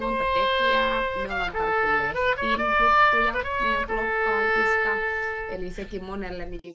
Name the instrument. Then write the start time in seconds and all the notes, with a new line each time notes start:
oboe
0.00 C5
1.29 F5
1.53 A4
2.14 B4
2.36 C#5
2.58 D5
3.33 B4
3.43 C#5
3.88 A4